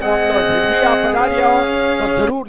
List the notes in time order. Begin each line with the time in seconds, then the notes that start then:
0.00 C4 G#4 D#5 F#5
1.14 C#4 C#5 F5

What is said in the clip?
मामलो है, फिर भी आप पधारिया हो तो ज़रूर